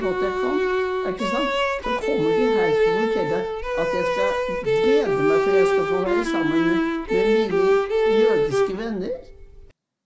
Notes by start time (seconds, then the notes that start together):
0.00 F#4
1.18 C#5
1.83 B4
2.01 A4
3.62 B4
4.64 A4
5.05 G4
6.06 F4
6.25 E4
7.08 A4
7.50 G4
7.89 A4
8.50 G4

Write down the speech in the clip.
godt jeg kan. Er ikke sant? Så kommer de her for å fortelle at jeg skal glede meg fordi jeg skal få være sammen med, med mine jødiske venner.